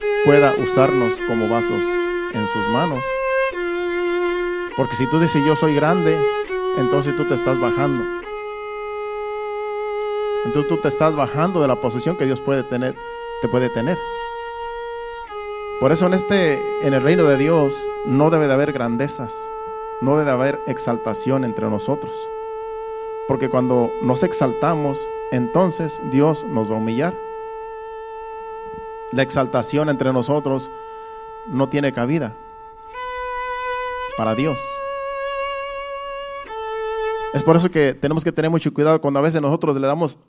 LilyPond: \new Staff \with { instrumentName = "violin" } { \time 4/4 \tempo 4 = 51 gis'8 fis'8 f'4 ais'8 c''8 f'4 | ais'4 gis'8 fis'8 f'4 gis'4~ | gis'2. ais'4~ | ais'4 gis'2. |
a'1~ | a'1~ | a'1 | b'4 cis''2 a'4 | }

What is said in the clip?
pueda usarnos como vasos en sus manos. Porque si tú dices yo soy grande, entonces tú te estás bajando. Entonces tú te estás bajando de la posición que Dios puede tener, te puede tener. Por eso en este, en el reino de Dios, no debe de haber grandezas, no debe de haber exaltación entre nosotros. Porque cuando nos exaltamos, entonces Dios nos va a humillar. La exaltación entre nosotros no tiene cabida para Dios. Es por eso que tenemos que tener mucho cuidado cuando a veces nosotros le damos